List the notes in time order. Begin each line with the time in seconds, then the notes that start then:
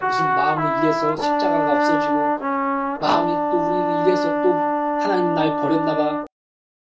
0.01 F#4
0.57 E4
1.20 D4
2.40 C#4
3.00 D4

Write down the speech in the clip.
무슨 마음은 이래서 십자가가 없어지고 마음이 또 우리는 이래서 또 하나님 날 버렸나봐.